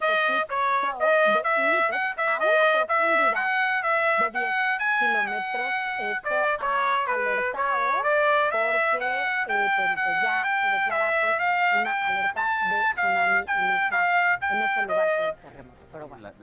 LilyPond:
\new Staff \with { instrumentName = "trumpet" } { \time 4/4 \tempo 4 = 125 dis''4 cis''4 dis''4 e''4 | fis''8 e''8 dis''4 e''4 fis''4 | e''4 fis''4 gis''4 fis''4~ | fis''4 d''8. cis''4 b'4 cis''16~ |
cis''8. d''4 e''4 fis''4 g''16~ | g''8. fis''4 g''4 e''4 f''16~ | f''8. g''4 a''4~ a''16 f''4 | g''4 f''4 g''4 dis''4 | }